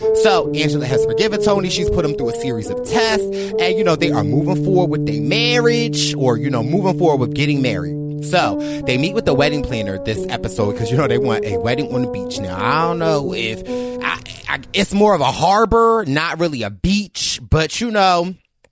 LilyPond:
\new Staff \with { instrumentName = "tuba" } { \time 4/4 \tempo 4 = 136 a4 d4 a4 gis8 fis8 | gis4 ais4 b8 a8 g4 | a4 d2.~ | d1~ |
d2. d'4 | cis'4 b4 cis'4 fis4 | b8 ais8 gis4 ais4 b4 | cis'8 b8 ais8 gis8 fis4 b4 | }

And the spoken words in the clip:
So Angela has forgiven Tony. She's put him through a series of tests, and you know they are moving forward with their marriage, or you know moving forward with getting married. So they meet with the wedding planner this episode because you know they want a wedding on the beach. Now I don't know if I, I, it's more of a harbor, not really a beach, but you know.